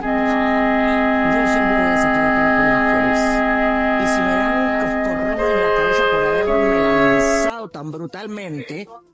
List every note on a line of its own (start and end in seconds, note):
0.00 6.44 G#3
0.00 5.36 C4
0.00 5.36 G#4
0.00 6.46 D#5
5.36 7.50 G#4
5.36 6.44 C5
6.46 7.50 C#4
6.46 7.50 C#5
6.46 7.50 E5